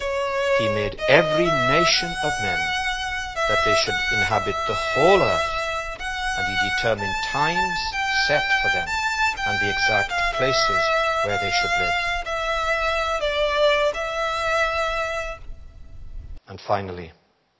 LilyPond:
\new Staff \with { instrumentName = "violin" } { \time 4/4 \tempo 4 = 125 cis''2 dis''4 e''4 | fis''2. e''4 | fis''4 e''2.~ | e''8 fis''2 a''4.~ |
a''8 g''2 a''4 g''8~ | g''4 f''8 e''2 f''8~ | f''4. e''2 d''8~ | d''4 e''2. | }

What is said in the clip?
he made every nation of men that they should inhabit the whole earth, and he determined times set for them and the exact places where they should live. And finally,